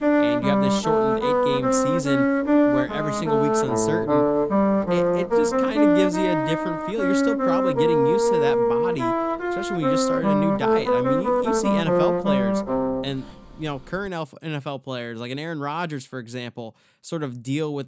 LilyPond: \new Staff \with { instrumentName = "bassoon" } { \time 4/4 \tempo 4 = 147 d'4 g4 a4 b4 | c'4 cis'4 d'4 gis4 | a4 a,4 d4 g4 | f4 ais8 c'8 d'4 dis'4~ |
dis'4 cis'4 c'4 ais4~ | ais2 e'4 f'4 | c'4 g4 a8 b8 c'8 b8 | a8 g8 f4 g4 c4 | }